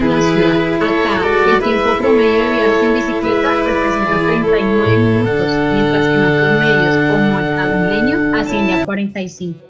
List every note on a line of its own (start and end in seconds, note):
0.00 0.78 E3
0.00 1.20 E4
0.00 0.80 G#4
0.00 0.79 B4
0.78 1.19 A3
0.78 1.59 A4
0.78 1.19 C#5
1.20 1.41 G#3
1.20 1.60 F#4
1.20 1.61 D5
1.41 1.59 F#3
1.59 1.99 G#3
1.59 5.22 E4
1.59 1.99 B4
1.59 2.01 E5
2.01 3.23 A3
2.01 3.21 A4
2.01 3.22 C#5
3.21 4.02 G#3
3.21 4.02 B4
3.21 3.63 E5
3.64 4.44 D5
4.02 4.42 E3
4.02 4.41 G#4
4.41 4.83 A3
4.41 8.84 A4
4.41 5.24 C#5
4.84 5.24 A2
5.24 7.66 D3
5.24 8.47 D4
5.24 8.45 F#5
7.69 8.45 D4
8.45 8.85 C#4
8.45 8.85 E4
8.45 8.85 A5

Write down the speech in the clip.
en la ciudad. Acá el tiempo promedio de viajes en bicicleta representa 39 minutos, mientras que en otros medios como el Transmilenio asciende a 45,